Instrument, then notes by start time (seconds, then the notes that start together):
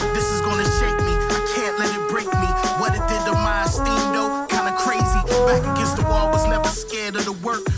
trombone
0.00 G#4
2.25 F#4
2.98 E4
3.75 C#4
4.49 F#4
5.26 B3
5.62 C#4
6.00 D#4